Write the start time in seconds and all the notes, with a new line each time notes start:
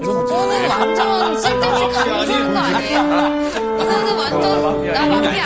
0.00 B3
0.73 A3
1.43 B3
2.13 C#4
2.87 D4
3.53 A3
4.28 D3
4.97 D4